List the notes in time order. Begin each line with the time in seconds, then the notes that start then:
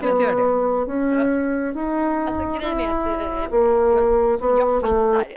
0.00 B3
0.86 C#4
1.74 D#4
2.62 E4
3.51 A#3
4.40 B3
4.81 A3